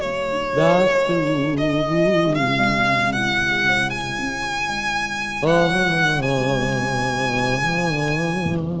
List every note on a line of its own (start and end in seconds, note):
0.00 1.56 C#5
1.57 2.34 D#5
2.34 3.12 F5
3.12 3.90 F#5
3.90 5.45 G#5
5.47 6.22 F#5
6.22 8.55 G#5